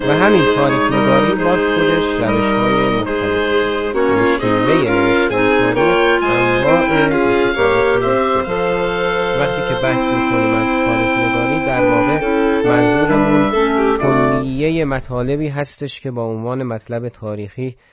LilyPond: <<
  \new Staff \with { instrumentName = "oboe" } { \time 4/4 \tempo 4 = 133 c''4. cis''8 dis''4 c''4~ | c''4 dis''4.~ dis''16 c''4~ c''16~ | c''8. cis''4 dis''4 f''4 gis''16~ | gis''8. g''4 gis''4 g''4 f''16~ |
f''4.~ f''16 e''4 f''4~ f''16~ | f''4.~ f''16 g''2~ g''16~ | g''1 | fis''4 e''2 d''4 | }
  \new Staff \with { instrumentName = "violin" } { \time 4/4 gis'2 ais'4 gis'4~ | gis'4 ais'4.~ ais'16 gis'4~ gis'16~ | gis'8. fis'8 f'8 dis'4 ais'4 gis'16~ | gis'8. cis''4 c''4. ais'8 gis'16~ |
gis'8. cis''4 c''2~ c''16~ | c''1~ | c''2 b'4 a'4~ | a'4 b'4 a'8 g'8 fis'4 | }
  \new Staff \with { instrumentName = "clarinet" } { \time 4/4 dis'1~ | dis'1~ | dis'8. cis'4 gis'8 fis'8 f'4 dis'16~ | dis'8. f'2 e'4 f'16~ |
f'8. g'2 a'4~ a'16~ | a'4.~ a'16 e'2~ e'16~ | e'2 d'4 e'4 | d'2 cis'4 a4 | }
  \new Staff \with { instrumentName = "bassoon" } { \time 4/4 gis,4 gis4 g4 gis4~ | gis4 g4.~ g16 gis4~ gis16~ | gis8. ais4 c'4 cis'4 c'16~ | c'8. ais4 gis4 c'8 cis'8.~ |
cis'8. ais4 c'4 f4~ f16~ | f4.~ f16 c'2~ c'16~ | c'2 b4 cis'4 | d'4 g4 a4 d4 | }
>>